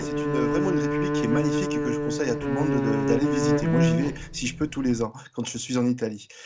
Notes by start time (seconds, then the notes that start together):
0.00 D3
2.41 C#3
3.22 D3
3.62 E3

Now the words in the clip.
C'est une vraiment une république qui est magnifique et que je conseille à tout le monde d'aller visiter. Moi, j'y vais si je peux tous les ans quand je suis en Italie.